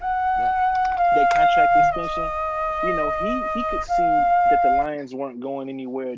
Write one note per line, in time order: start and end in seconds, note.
0.00 0.97 F#5
0.97 1.91 F5
1.91 3.85 D#5
3.88 4.84 F5